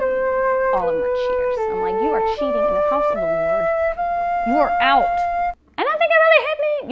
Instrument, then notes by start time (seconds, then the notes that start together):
flute
0.00 C5
0.80 B4
1.56 A4
2.36 D5
3.15 E5
3.95 F5